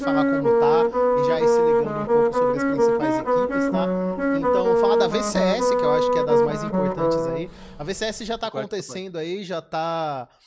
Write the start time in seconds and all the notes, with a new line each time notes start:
0.00 C#4
0.42 A#3
0.91 B3
1.38 A#3
1.83 G#3
2.07 A#3
2.32 B3
2.55 C#4
2.76 A#3
3.00 D#4
3.24 B3
3.48 C#4
3.71 F#3
4.16 C#4
4.41 B3
4.62 A#3
5.09 G#3
5.33 F#3
5.57 B3
6.27 A#3
6.48 G#3
6.71 F#3
6.96 E3